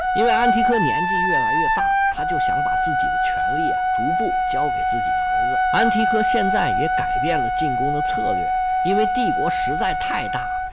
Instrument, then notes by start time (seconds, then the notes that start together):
flute
0.00 F#5
0.71 A5
1.78 G5
2.14 F#5